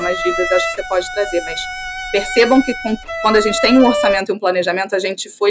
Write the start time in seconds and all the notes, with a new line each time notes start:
0.00 E5
0.77 F#5
3.07 E5
3.79 D5